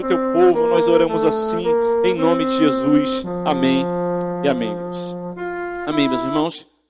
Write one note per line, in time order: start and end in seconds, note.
0.00 0.53 C4
0.53 1.06 A#3
1.07 1.61 A3
1.63 2.16 A#3
2.16 3.23 C4
3.23 5.35 F3
5.35 5.89 F4
5.89 6.43 E4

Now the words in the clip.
o Teu povo. Nós oramos assim, em nome de Jesus. Amém e amém, Deus. Amém, meus irmãos.